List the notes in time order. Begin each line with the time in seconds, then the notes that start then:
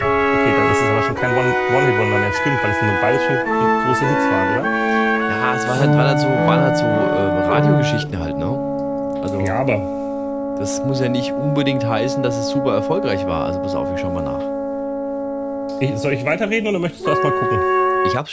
0.00 C#4 G#4 C#5 E5
1.16 D#4 F#4 B4 F#5
2.28 E4 G#5
2.89 B3
3.44 A3 A4 A5
4.02 C#4 B4
4.61 A3 C#5 G5
5.20 F#5
5.74 D3 D4 A4
6.33 E3
6.92 F#3
7.53 D3
8.06 A3 C#4 E5
17.00 F#4 C#5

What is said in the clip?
Okay, dann ist es aber schon kein One-Hit-Wonder mehr. Stimmt, weil es beides schon große Hits waren, oder? Ja, es waren halt, waren halt so, waren halt so äh, Radiogeschichten halt, ne? Also, ja, aber. Das muss ja nicht unbedingt heißen, dass es super erfolgreich war. Also pass auf, ich schau mal nach. Ich, soll ich weiterreden oder möchtest du erst mal gucken? Ich hab's